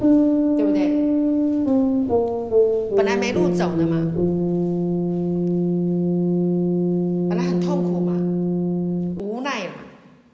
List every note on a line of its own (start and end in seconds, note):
0.00 1.65 D4
1.65 2.07 C4
2.09 2.49 A#3
2.49 2.90 A3
2.90 3.31 G3
3.34 3.72 F3
3.72 4.14 E3
4.16 9.16 F3